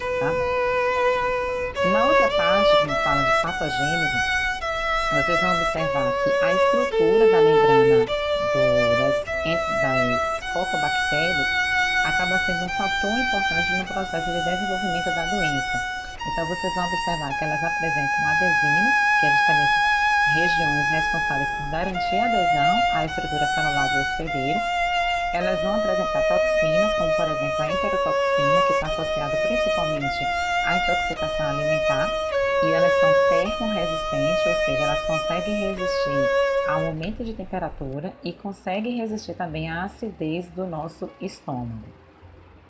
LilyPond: \new Staff \with { instrumentName = "violin" } { \time 4/4 \tempo 4 = 52 b'4. cis''8 d''8 e''8 fis''4 | e''4 cis''4 a'4 d''4 | e''4 fis''2 g''4 | fis''2 ais''4 gis''4~ |
gis''2. f''4 | fis''4 f''4 dis''2 | cis''4 dis''4 f''4 dis''4 | cis''4 dis''2 cis''4 | }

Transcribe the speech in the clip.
tá? Na outra parte, que fala de patogênese, vocês vão observar que a estrutura da membrana do, das, das cocobactérias acaba sendo um fator importante no processo de desenvolvimento da doença. Então, vocês vão observar que elas apresentam adesinas, que é justamente regiões responsáveis por garantir a adesão à estrutura celular do hospedeiro. Elas vão apresentar toxinas, como por exemplo a enterotoxina, que está associada principalmente à intoxicação alimentar, e elas são termorresistentes, ou seja, elas conseguem resistir ao aumento de temperatura e consegue resistir também à acidez do nosso estômago.